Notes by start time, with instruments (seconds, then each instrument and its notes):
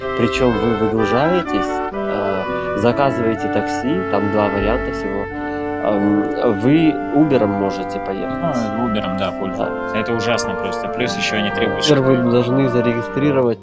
0.00 bassoon C4, clarinet G4, oboe C5, flute E5
0.47 bassoon B3, clarinet A4, flute F#5
0.72 bassoon A3
0.94 bassoon B3, clarinet G4, oboe D5, flute G5
1.20 bassoon C#4, clarinet E4, oboe E5
1.44 bassoon D4, clarinet F#4, oboe D5, flute F#5
1.67 oboe A4
1.89 bassoon G3, clarinet G4, oboe B4, flute E5
2.16 bassoon A3
2.38 bassoon B3, clarinet F#4, flute D5
2.87 bassoon C#4, clarinet E4, oboe A4, flute E5
3.36 clarinet D4, bassoon D4, flute F#5
3.82 bassoon A3, clarinet C#4, flute E5
5.28 bassoon D3, clarinet D4, flute F#5
6.73 flute F5
7.19 bassoon B3, oboe G4
8.14 clarinet C4, bassoon C4, flute E5
9.58 bassoon A3, oboe F4, flute C5
10.07 clarinet A#3, bassoon A#3, flute D5
10.81 bassoon A3
11.03 bassoon G3, oboe G4
11.27 bassoon F3
11.54 bassoon D#3, flute C5
11.98 bassoon F3, clarinet A3, oboe F4
12.25 oboe D#4
12.46 bassoon F#3, oboe D4, flute D5
12.97 clarinet G3, bassoon G3, flute A#4
13.19 bassoon F3, clarinet A3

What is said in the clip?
Причем вы выгружаетесь, э, заказываете такси, там два варианта всего. Эм, Вы Убером можете поехать. Ну, Убером, да, пользуюсь. Это ужасно просто. Плюс еще они требуют... Убер вы должны зарегистрировать